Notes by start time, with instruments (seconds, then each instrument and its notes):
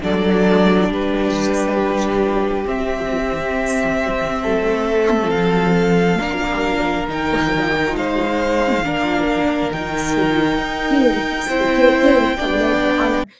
0.00 cello F#3, viola D4, violin A4 D5
0.89 cello G3, violin G4 B4
2.64 viola C4, cello C4, violin E5
4.42 cello A3, violin A4
5.29 cello F3, violin F5
6.19 cello A#3, viola D4, violin A#4
7.07 cello D#3, viola D#4, violin G5
7.94 cello G#3, violin C5 F5
8.83 cello A#3, viola D4, violin A#4
9.71 cello D#3, viola D#4, violin G5
10.58 cello D#4
11.48 cello C4, viola E4, violin C5
12.37 cello B3, viola D4, violin D5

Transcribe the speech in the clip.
عم نعارك مع الجسد وشهواته والطبيعة الساقطة فينا. عم نعارك مع العالم وإغراءاته وعم نعارك مع إبليس يلي تارك تارك أولاد العالم